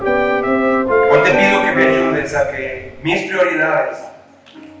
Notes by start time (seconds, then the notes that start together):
0.00 B3 G4 D5 G5
0.42 C4 C5 E5
0.87 A3 F4 F5
1.09 E4
1.30 B3 D4 D5 G5
1.73 C4 G4 C5 E5